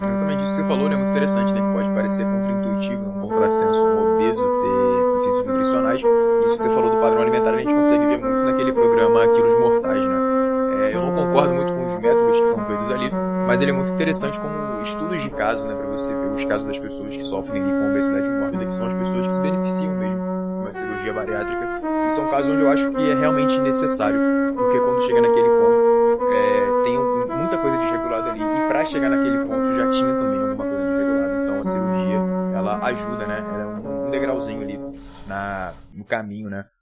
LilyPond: \new Staff \with { instrumentName = "bassoon" } { \time 4/4 \tempo 4 = 55 g2. a4 | b4 c'8 ais8 a4 d'8 c'8 | ais4 c'4 f4 ais8 gis8 | fis4 gis4 cis2 |
cis'4 fis2 fis'8 f'8 | dis'8 cis'8 c'4 cis'8 b8 ais4 | b4 e'4 dis'8 cis'8 c'4 | cis'4 fis4 gis4 cis4 | }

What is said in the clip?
Exatamente isso que você falou, né? Muito interessante, né? Que pode parecer contraintuitivo, um contrassenso, um obeso ter deficiências nutricionais. Isso que você falou do padrão alimentar, a gente consegue ver muito naquele programa Quilos Mortais, né? É, eu não concordo muito com os métodos que são feitos ali, mas ele é muito interessante como estudos de caso, né? Para você ver os casos das pessoas que sofrem ali com obesidade mórbida, que são as pessoas que se beneficiam mesmo uma cirurgia bariátrica. Isso é um caso onde eu acho que é realmente necessário, porque quando chega naquele ponto, é, tem muita coisa desregulada ali, e para chegar naquele ponto já tinha também alguma coisa desregulada, então a cirurgia, ela ajuda, né, ela é um, um degrauzinho ali na, no caminho, né,